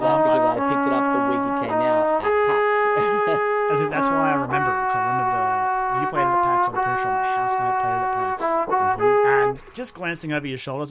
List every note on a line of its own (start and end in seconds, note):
0.00 0.56 D#4
0.56 1.68 C#4
1.69 2.23 D#4
2.23 3.91 G#4
3.93 4.49 C#4
4.51 6.15 F#4
6.15 6.71 F4
6.75 8.40 F#4
8.40 8.68 E4
8.70 8.98 F#4
8.98 9.55 G#4